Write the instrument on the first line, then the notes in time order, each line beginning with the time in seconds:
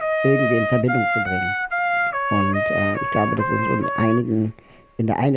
trumpet
0.00 D#5
0.87 F5
1.25 F#5
1.70 F5
2.12 C#5
2.53 D#5
2.95 C#5
3.38 C5
3.81 C#5